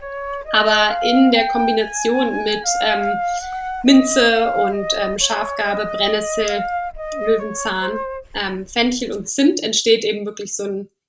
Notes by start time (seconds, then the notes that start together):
0.00 C#5
0.45 D#5
0.89 F5
1.34 G5
1.77 G#5
2.63 F5
3.39 F#5
3.85 D#5
4.30 F5
4.72 D#5
5.19 C#5
5.62 D#5
6.48 F5
6.96 D#5
7.39 C#5
7.80 C5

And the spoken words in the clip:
aber in der Kombination mit ähm, Minze und ähm, Schafgabe, Brennnessel, Löwenzahn, ähm, Fenchel und Zimt entsteht eben wirklich so ein